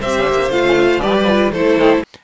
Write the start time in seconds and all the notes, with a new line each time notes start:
0.00 C4 G4 C5 E5
0.27 A#3
0.50 A3 F4 F5
1.00 G3 G4 B4 D5
1.27 F4
1.52 A3 E4 A4 C5